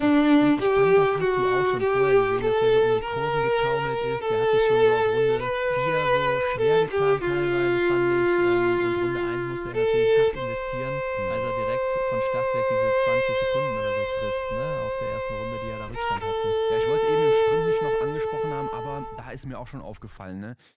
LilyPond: \new Staff \with { instrumentName = "violin" } { \time 4/4 \tempo 4 = 100 d'4 g'4 fis'4 g'4 | a'4 ais'2 a'4~ | a'4 b'2 a'8 g'8 | f'1~ |
f'16 a'4 c''2~ c''8.~ | c''1~ | c''2~ c''8 ais'8 a'4~ | a'1 | }